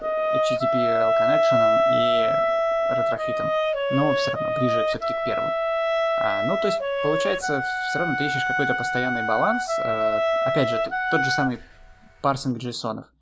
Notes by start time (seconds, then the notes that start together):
0.00 D#5
0.59 E5
3.17 D#5
3.74 C#5
4.34 D#5
5.00 E5
6.80 C#5
7.41 F#5
9.67 E5
10.89 F#5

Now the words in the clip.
HTTP URL connection и Retrofit ом, но все равно ближе все-таки к первому. А, ну, то есть, получается, все равно ты ищешь какой-то постоянный баланс. А, опять же, тот же самый парсинг JSON.